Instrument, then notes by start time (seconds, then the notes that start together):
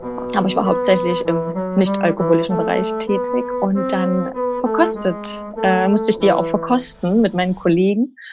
bassoon
0.00 B2
0.62 B3
1.24 E3
1.53 F#3
1.84 G3
2.16 E3
2.48 A3
3.06 B3
3.74 C4
4.33 B3
4.63 A3
4.93 G#3
5.54 A3
6.19 E3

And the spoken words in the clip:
Aber ich war hauptsächlich im nicht-alkoholischen Bereich tätig und dann verkostet, äh, musste ich die auch verkosten mit meinen Kollegen